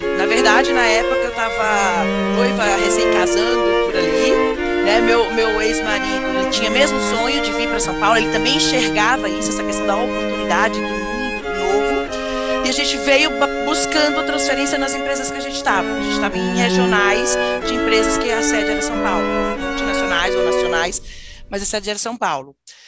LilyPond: <<
  \new Staff \with { instrumentName = "violin" } { \time 4/4 \tempo 4 = 92 cis''2 f''4 dis''4 | f''8 dis''8 d''4 c''4 f''4 | g''2 f''2 | g''2 dis''2~ |
dis''8 gis''4 f''4 dis''4 f''8~ | f''1 | fis''4 a''4 gis''4 e''4 | fis''4 e''4 fis''4 d''4 | }
  \new Staff \with { instrumentName = "violin" } { \time 4/4 gis'4 ais'8 c''8 cis''2 | c''4 ais'4 a'4 ais'4~ | ais'4 c''2 ais'4~ | ais'2 c''2~ |
c''4. gis'4 dis''4 cis''8~ | cis''1~ | cis''2 d''4 a'4~ | a'4 b'4 cis''4 b'4 | }
  \new Staff \with { instrumentName = "viola" } { \time 4/4 f'2 ais'2 | f'2 dis'4 f'4 | dis'2. d'4 | dis'1~ |
dis'4. cis'4 gis'4.~ | gis'1 | cis'4 fis'2 e'4 | d'2 cis'4 fis'4 | }
  \new Staff \with { instrumentName = "cello" } { \time 4/4 cis'8 c'8 ais4. gis8 g4 | a4 ais4 c'4 d'4 | dis'4 c'4 gis4 ais4 | dis2 gis2~ |
gis4. cis'4 c'4 cis'8~ | cis'1 | a8 gis8 fis4 b4 cis'4 | d'4 gis4 ais4 b4 | }
>>